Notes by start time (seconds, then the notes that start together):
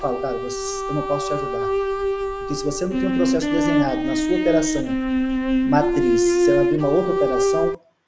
0.00 G4
2.90 C4
3.40 D4
3.87 D#4
4.84 C4
5.80 F4
6.80 G4